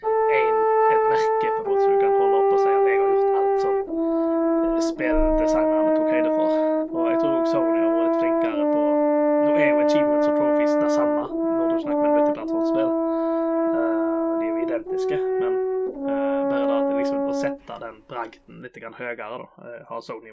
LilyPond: \new Staff \with { instrumentName = "horn" } { \time 4/4 \tempo 4 = 109 a'2. g'4~ | g'2. e'4~ | e'4 dis'2.~ | dis'8 e'2. d'8~ |
d'1~ | d'8 e'4 d'4 e'4.~ | e'2. fis'4~ | fis'4 cis'2. | }